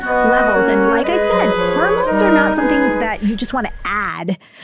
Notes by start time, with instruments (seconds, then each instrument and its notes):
0.00 clarinet B3, bassoon B3, oboe F#4, flute D#5
0.52 bassoon A#3, clarinet C#4, flute C#5
1.02 bassoon G#3, clarinet G#4, oboe B4, flute D#5
1.31 bassoon F#3
1.55 bassoon F3, flute C#5
2.04 clarinet D#4, oboe A#4, flute D#5
2.10 bassoon G3
2.56 bassoon G#3, oboe G#4, flute B4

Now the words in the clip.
levels. And like I said, hormones are not something that you just want to add